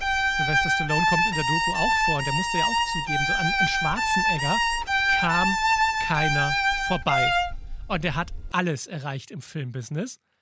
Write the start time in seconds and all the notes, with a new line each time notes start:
0.00 G5
0.88 A5
1.32 A#5
1.74 A5
2.18 A#5
3.06 G5
3.96 A5
4.38 A#5
4.87 G5
5.28 A5
6.14 G5
7.08 F5